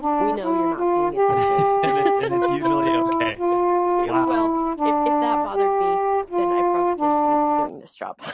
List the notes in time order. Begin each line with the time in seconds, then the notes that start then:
0.00 D4
0.39 E4
0.75 F4
1.12 G4
2.25 F4
2.58 E4
3.35 F4
4.07 E4
4.75 D4
5.50 G4
6.28 F4
6.95 D4